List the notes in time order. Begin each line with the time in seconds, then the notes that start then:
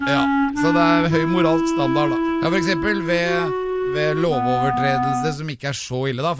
0.00 C#4
0.53 D4
1.08 E4
3.21 F#4
4.27 B3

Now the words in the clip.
Ja, Så det er høy moralsk standard, da. Ja, For eksempel ved, ved lovovertredelse som ikke er så ille, da.